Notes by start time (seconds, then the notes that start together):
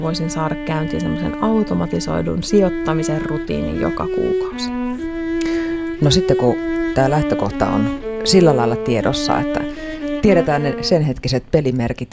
0.00 D4
2.48 E4
3.49 D4
3.74 E4
4.00 F#4
4.51 B3
4.98 E4
5.98 F#4
6.47 E4
6.97 D4
7.50 C#4
8.01 A3
8.99 D4
9.75 D#4
10.00 D4
10.23 C4
10.49 A#3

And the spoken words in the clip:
voisin saada käyntiin semmoisen automatisoidun sijoittamisen rutiinin joka kuukausi. No sitten kun tämä lähtökohta on sillä lailla tiedossa, että tiedetään ne sen hetkiset pelimerkit